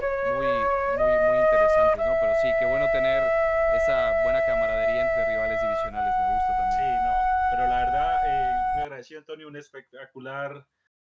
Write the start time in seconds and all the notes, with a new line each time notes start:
0.00 C#5
0.97 D#5
1.97 E5
5.90 F#5